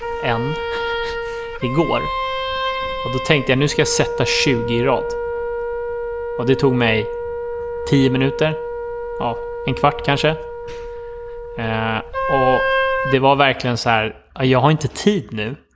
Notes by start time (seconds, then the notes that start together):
0.00 A#4
1.60 C5
3.68 A#4
12.13 C5